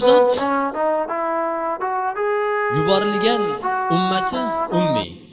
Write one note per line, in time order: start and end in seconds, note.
0.00 0.36 B3
0.37 0.74 C#4
0.74 1.08 D#4
1.08 1.80 E4
1.80 2.15 F#4
2.15 3.60 G#4
3.62 4.33 F#4
4.33 4.69 E4
4.70 5.04 D#4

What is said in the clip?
zot yuborilgan ummati ummiy